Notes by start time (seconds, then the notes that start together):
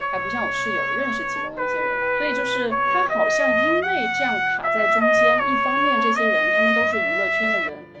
0.00 C#5
1.57 B4
2.69 C#5
3.09 D#5
3.81 F#5
4.63 E5
5.00 D#5
5.39 C#5
6.15 D#5
6.92 E5